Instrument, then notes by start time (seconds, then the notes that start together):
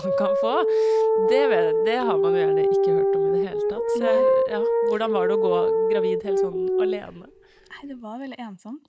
horn
0.00 C#5
0.50 A4
1.99 G4
3.49 G#4
3.75 A#4
4.00 C5
4.49 A#4
5.00 A4
6.24 G4
6.50 F#4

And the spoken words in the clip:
man kan få, det, det har man jo gjerne ikke hørt om i det hele tatt. Så ja, hvordan var det å gå gravid helt sånn alene? Nei, det var veldig ensomt.